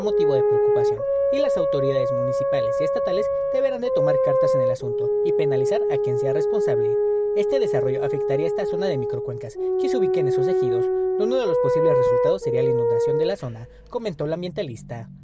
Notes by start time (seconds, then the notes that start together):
0.00 G#4
0.97 C#5
3.83 C5
4.80 G#4
9.55 F#4
11.42 B4
12.41 A#4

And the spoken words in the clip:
motivo de preocupación y las autoridades municipales y estatales deberán de tomar cartas en el asunto y penalizar a quien sea responsable. Este desarrollo afectaría esta zona de microcuencas que se ubica en esos ejidos, donde uno de los posibles resultados sería la inundación de la zona, comentó la ambientalista.